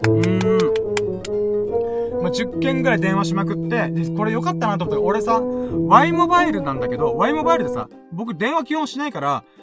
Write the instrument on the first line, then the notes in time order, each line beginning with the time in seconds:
tuba
0.01 A2
0.42 A3
0.84 G#3
1.05 F#3
1.26 G#3
1.70 A#3
2.10 B3
2.52 E3
4.85 G#3
5.27 B3
5.70 E3
6.11 E4
6.36 D#4
6.53 C#4
6.75 B3
6.97 A#3
7.42 B3